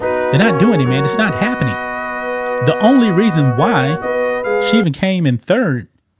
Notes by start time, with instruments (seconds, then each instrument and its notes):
0.00 tuba B3, trombone D#4, horn F#4, trumpet B4
0.41 tuba A#3, trombone C#4, trumpet C#5
0.62 horn G#4
0.84 tuba F#3, trombone F#4, horn A#4
1.25 tuba B3, horn B4, trumpet D#5
3.56 tuba A#3, horn C#5, trumpet C#5
4.01 tuba B3, horn B4, trumpet D#5
4.43 tuba G#3, trombone G#4, trumpet F5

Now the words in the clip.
They're not doing it, man. It's not happening. The only reason why she even came in third